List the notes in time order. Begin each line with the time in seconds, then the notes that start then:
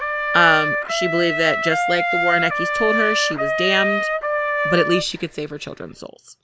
0.00 D5
0.88 E5
1.70 F5
2.50 D5
3.37 D#5
4.22 D5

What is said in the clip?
Um, she believed that just like the Woronieckis told her, she was damned, but at least she could save her children's souls.